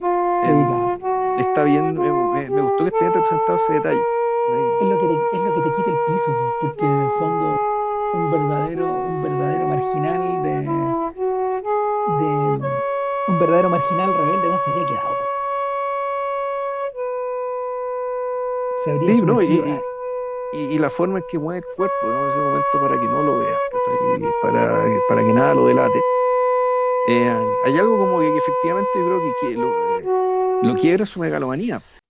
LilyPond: \new Staff \with { instrumentName = "saxophone" } { \time 4/4 \tempo 4 = 62 f'4 fis'4 f'8 g'8 a'4 | ais'2. gis'4~ | gis'4 fis'2 e'8 fis'8 | gis'4 cis''2.~ |
cis''4. b'2~ b'8~ | b'2~ b'8 cis''4.~ | cis''8 b'8 ais'8 b'2~ b'8~ | b'2~ b'8 ais'8 fis'4 | }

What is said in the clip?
él. Está bien, me, me, gustó que esté representado ese detalle. Es lo, que te, es lo que te quita el piso, porque en el fondo un verdadero, un verdadero marginal de, de un verdadero marginal rebelde no se habría quedado. Se habría sí, y, y, la forma en que mueve el cuerpo en ese momento para que no lo vean, para, para que nada lo delate. Eh, hay algo como que, efectivamente yo creo que, lo, eh, lo quiere su megalomanía.